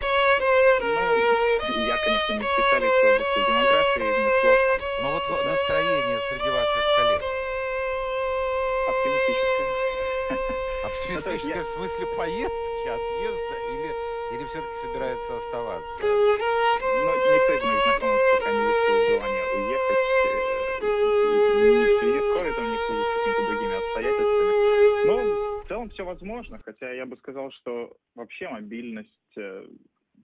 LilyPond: \new Staff \with { instrumentName = "violin" } { \time 4/4 \tempo 4 = 75 cis''8 c''8 ais'4 dis''4 cis''8 c''8 | cis''4 c''4 cis''2 | d''4 c''2.~ | c''2 ais'2~ |
ais'1 | gis'8 ais'8 c''4 cis''8 c''8 ais'4 | c''2 gis'2 | ais'2 gis'2 | }